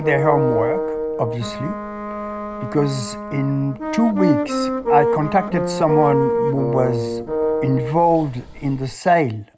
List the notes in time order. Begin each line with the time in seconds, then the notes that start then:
0.00 D#3
1.39 G#3
3.79 D#4
4.14 D4
4.46 C4
4.84 A#3
5.18 G#3
5.50 F3
5.86 A#3
6.54 A#2
7.25 D#3